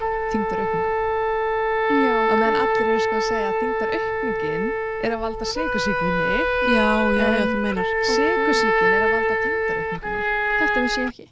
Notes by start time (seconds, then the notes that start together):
0.00 A4
5.55 B4
7.75 A4
10.02 G#4